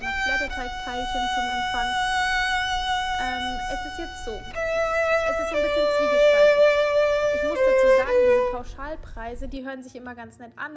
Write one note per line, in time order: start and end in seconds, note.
0.00 0.50 G5
0.50 4.53 F#5
4.54 5.53 E5
5.53 7.55 D5
7.55 8.05 C5
8.06 8.57 B4